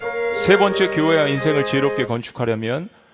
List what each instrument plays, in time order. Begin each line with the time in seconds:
0.00 tuba A#3, trombone A#4, horn C#5, trumpet F5
0.33 tuba G#3
0.70 tuba G3, trumpet D#5
1.36 tuba G#3, trombone G#4, horn C5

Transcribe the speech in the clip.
세 번째 교회와 인생을 지혜롭게 건축하려면